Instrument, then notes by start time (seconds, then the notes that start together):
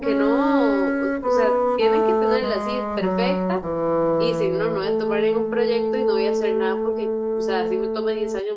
bassoon
0.00 C#4
1.22 B3
1.79 A3
2.41 G#3
2.99 F#3
3.61 E3
4.79 A3